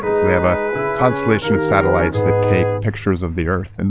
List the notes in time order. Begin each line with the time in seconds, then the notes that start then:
0.00 G#3 D#4 G#4 B4
0.73 C#3 E4
1.07 C#4
1.41 D#3 A#3 G4 A#4
1.81 B3
1.95 C#4
2.10 G#2 B3 D#4 G#4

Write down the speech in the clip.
So they have a constellation of satellites that take pictures of the Earth. And